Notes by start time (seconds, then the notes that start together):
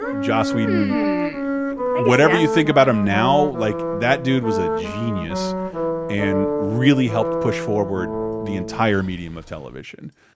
0.00 C#4
0.88 D4
1.31 C#4
1.76 B3
2.19 A3
2.63 G#3
3.10 F#3
3.51 E3
4.42 A3
4.81 G#3
5.28 F#3
5.72 E3
6.15 D3
7.05 E3
7.93 A2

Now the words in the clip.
Joss Whedon, I can see whatever you think about him now, like that dude was a genius and really helped push forward the entire medium of television.